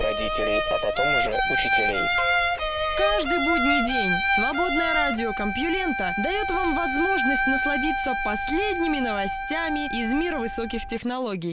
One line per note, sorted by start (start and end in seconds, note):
0.00 0.95 D#5
0.95 1.27 F5
1.31 1.92 G5
1.92 2.57 F5
2.58 3.23 D#5
3.25 3.88 F5
3.88 4.52 G5
4.53 5.16 F5
5.16 10.97 G5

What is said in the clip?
родителей, а потом уже учителей. Каждый будний день свободное радио Компьюлента дает вам возможность насладиться последними новостями из мира высоких технологий.